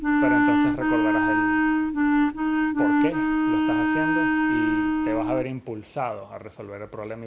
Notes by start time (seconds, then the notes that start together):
0.00 D4
0.77 D#4
1.92 D4
2.33 D#4
2.72 D4
3.10 D#4